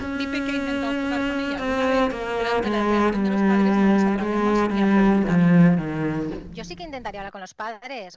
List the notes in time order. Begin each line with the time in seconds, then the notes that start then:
0.00 C#4
1.58 C4
2.11 A#3
2.63 G#3
3.13 G3
4.19 G#3
4.70 G3
5.28 F3
5.77 D#3